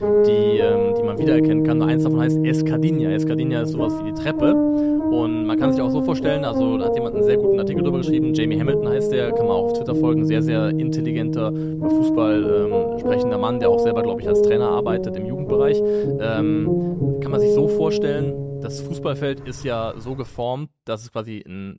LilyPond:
\new Staff \with { instrumentName = "tuba" } { \time 4/4 \tempo 4 = 99 gis4 ais4 dis2~ | dis2~ dis16 dis'4 d'8.~ | d'16 dis'4 c'4 cis'8 c'8 ais8 gis16~ | gis16 g8 f8 dis4 gis4 ais8.~ |
ais16 dis2.~ dis16 dis'8~ | dis'8 gis8 ais8 b4 ais4 gis8~ | gis8 fis4 gis4 cis8 dis8 f8 | cis8 gis4. cis2 | }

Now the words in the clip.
die, ähm, die man wiedererkennen kann. Nur eins davon heißt Escadinha. Escadinha ist sowas wie die Treppe. Und man kann sich auch so vorstellen, also da hat jemand einen sehr guten Artikel drüber geschrieben, Jamie Hamilton heißt der, kann man auch auf Twitter folgen, sehr, sehr intelligenter, über Fußball ähm, sprechender Mann, der auch selber, glaube ich, als Trainer arbeitet im Jugendbereich. Ähm, kann man sich so vorstellen, das Fußballfeld ist ja so geformt, dass es quasi ein